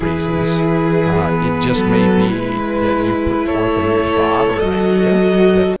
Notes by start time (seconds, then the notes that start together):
0.00 E3 E4 G#4 B4
1.16 B3
1.73 F#3 A4
2.29 G#3 E4 B4
3.45 A3 A4 C#5
4.59 F#3 F#4 D#5